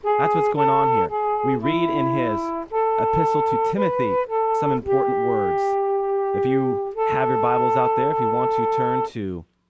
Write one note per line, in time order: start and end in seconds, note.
0.03 0.54 G#4
0.54 1.07 A4
1.07 1.58 G#4
1.58 2.65 E4
2.70 3.75 A4
3.75 4.26 B4
4.26 4.79 A4
4.82 6.94 G4
6.94 9.08 A4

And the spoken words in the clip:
that's what's going on here. We read in his epistle to Timothy some important words. If you have your Bibles out there, if you want to turn to